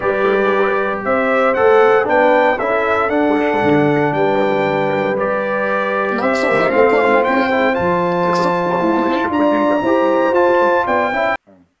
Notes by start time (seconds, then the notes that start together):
0.00 G3 G4 B4 D5
1.04 C4 C5 E5
1.54 A3 A4 F#5
2.04 B3 D4 B4 G5
2.58 C#4 E4 A4 E5
3.08 D4 F#5
3.62 D3
4.13 G3 B4 G5
5.16 G4 D5
6.18 C4 C5 E5
6.47 A#3
6.71 A3 C4 F5
6.98 F4
7.24 C4 G5
7.51 E4
7.73 F3 F4 A5
8.80 E4
9.29 D4 D5 A#5
9.82 E4 G4 C5
10.31 F4 A5
10.86 B3 D5 G5
11.12 C#4 E4 E5